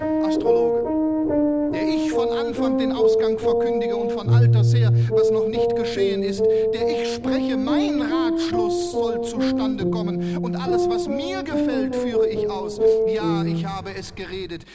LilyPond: \new Staff \with { instrumentName = "tuba" } { \time 4/4 \tempo 4 = 141 dis'4 ais4 dis'4 d'4 | dis'4 ais4 c'4 a4 | ais2 ais,2 | a4 ais4 g4 a4 |
ais4 c'4 d'4 e'4 | f'4 ais4 c'4 f4~ | f4 f'4 cis'4 d'8 c'8 | b8 a8 gis4 a4 e4 | }